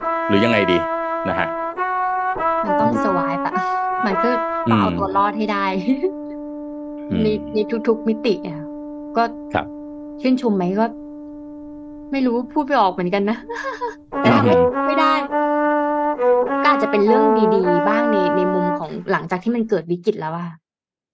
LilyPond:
\new Staff \with { instrumentName = "trombone" } { \time 4/4 \tempo 4 = 102 e'2. fis'4 | e'8 d'8 cis'4 fis'4 e'4 | d'1~ | d'1~ |
d'1~ | d'1 | cis'8 b8 cis'4 d'4. b8 | cis'4 a4 d'2 | }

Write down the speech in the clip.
หรือยังไงดีนะฮะมันต้องสวายปะมันก็ต้องเอาตัวรอดให้ได้ในในทุกๆมิติอะก็ครับชื่นชมไหมก็ไม่รู้พูดไปออกเหมือนกันนะแต่ทำไม่ไม่ได้ก็อาจจะเป็นเรื่องดีๆ บ้างในในมุมของหลังจากที่มันเกิดวิกฤตแล้วอะ